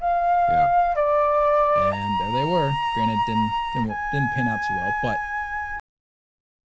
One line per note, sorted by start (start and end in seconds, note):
0.00 0.95 F5
0.95 1.91 D5
1.91 3.85 A#5
3.88 5.80 G#5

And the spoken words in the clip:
Yeah. And there they were. Granted, didn't didn't didn't pan out too well, but